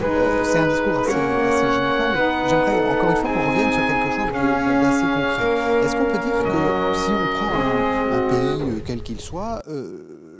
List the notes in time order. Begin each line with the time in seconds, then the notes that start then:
0.00 G#3 D#4 B4
1.07 A#3 C#4 C#5 F#5
2.14 B3 D#4 B4
2.71 A4
3.23 C4 G#4 G#5
4.31 C#4 F5
5.37 A#3 A#4
6.44 F#3 D#5
7.50 G#3 C4 G#4
8.05 F#4